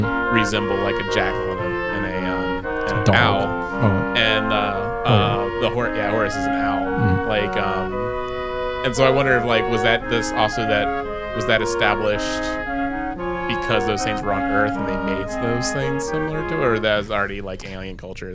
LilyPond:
<<
  \new Staff \with { instrumentName = "flute" } { \time 4/4 \tempo 4 = 114 ais'8 c''8 cis''4 c''2 | ais'4 c''4 a'4 ais'4 | c''4 cis''2 dis''4 | f''4 fis''2 dis''4~ |
dis''4 f''4 fis''4 gis''4 | f''4 dis''4 cis''4 dis''4 | f''8 fis''8 gis''4 fis''4 f''4 | dis''2 cis''2 | }
  \new Staff \with { instrumentName = "oboe" } { \time 4/4 f'4 ais'2 a'4 | ais'4 fis'4 f'2~ | f'2 ais'4 gis'4~ | gis'4 fis'4 ais'4 b'4~ |
b'2 cis''4 gis'4~ | gis'8 cis''8 c''4 ais'4 gis'4~ | gis'4 cis''4. dis''8 gis'4 | ais'4 gis'4. g'8 gis'4 | }
  \new Staff \with { instrumentName = "clarinet" } { \time 4/4 cis'8 dis'8 f'4 fis'4 f'8 dis'8 | cis'4 dis'4 c'4 cis'4 | c'4 ais4 f'4 dis'4 | cis'2 fis'2~ |
fis'4 gis'4 fis'4 dis'4 | cis'8 gis'4 fis'8 f'4 dis'4 | cis'8 dis'8 f'4. dis'8 cis'4~ | cis'4 c'4 cis'8 dis'8 f'4 | }
  \new Staff \with { instrumentName = "bassoon" } { \time 4/4 ais,4 ais4 dis4 f4 | fis4 dis4 f4 g4 | a4 ais2 c'4 | cis'4 ais4 fis4 b4~ |
b4 ais8 gis8 ais4 c'4 | cis'4 gis4 ais4 c'4 | cis'4 f4 ais8 c'8 cis'4 | g4 gis4 ais4 gis4 | }
>>